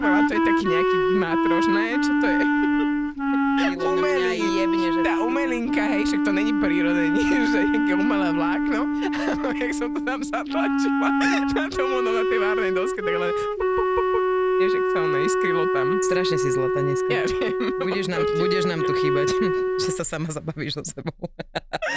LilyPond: \new Staff \with { instrumentName = "clarinet" } { \time 4/4 \tempo 4 = 96 d'8 e'8 fis'4 e'4 d'4~ | d'4 cis'4 fis'4 e'4~ | e'4 d'2.~ | d'1~ |
d'8. cis'2 fis'4~ fis'16~ | fis'8. gis'4 fis'2~ fis'16~ | fis'1~ | fis'4 gis'4 fis'2 | }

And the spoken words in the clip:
veľa, to je taký nejaký mátroš, ne? Čo to je? Silon, umelý. Jebne, že Tá silon. umelinka, hej, však to není prírodné, nie, že nejaké umelé vlákno. Jak som to tam zatlačila na tomu, no, na tej várnej doske, tak len puk, puk, puk, puk. Vieš, jak sa ono iskrilo tam. Strašne si zlata dneska. Ja viem. Budeš nám, budeš nám tu chýbať, že sa sama zabavíš so sebou.